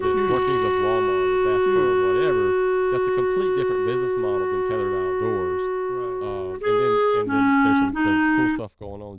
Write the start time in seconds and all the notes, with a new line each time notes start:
0.00 F#4
6.61 G#4
7.25 C#4
7.92 D#4